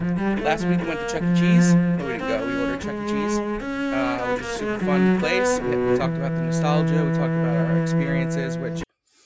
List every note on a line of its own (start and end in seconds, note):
0.00 0.17 F3
0.17 0.37 G3
0.39 0.59 A3
0.59 0.79 F3
0.84 1.19 A#3
1.19 1.99 F3
2.00 2.19 A#3
2.19 2.38 C4
2.38 2.78 C#4
2.81 3.60 G#3
3.60 4.19 C#4
4.19 4.39 B3
4.40 4.59 A#3
4.59 4.79 G#3
4.81 5.20 F#3
5.20 5.60 B3
5.60 6.00 B2
6.00 8.80 E3